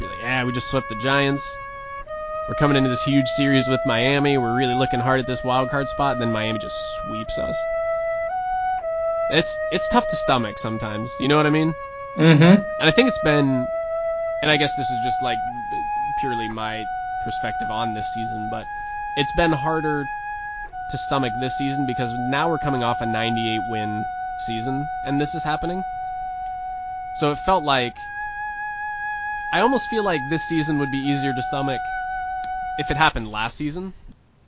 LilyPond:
\new Staff \with { instrumentName = "flute" } { \time 4/4 \tempo 4 = 58 cis''2 dis''4 e''4 | fis''4 dis''2 e''4 | fis''8 e''8 dis''4 cis''2 | dis''4 e''4 fis''4 gis''4 |
fis''2 gis''2 | fis''1~ | fis''2. gis''4~ | gis''2 fis''2 | }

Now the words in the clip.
You're like, yeah, we just swept the Giants. We're coming into this huge series with Miami. We're really looking hard at this wild card spot, and then Miami just sweeps us. It's it's tough to stomach sometimes. You know what I mean? Mm-hmm. And I think it's been, and I guess this is just like purely my perspective on this season, but it's been harder to stomach this season because now we're coming off a 98 win season, and this is happening. So it felt like I almost feel like this season would be easier to stomach if it happened last season,